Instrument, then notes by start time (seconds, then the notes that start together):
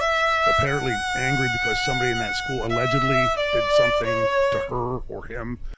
violin
0.00 E5
0.66 F#5
2.69 E5
3.36 D5
4.04 C#5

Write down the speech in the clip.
Apparently angry because somebody in that school allegedly did something to her or him,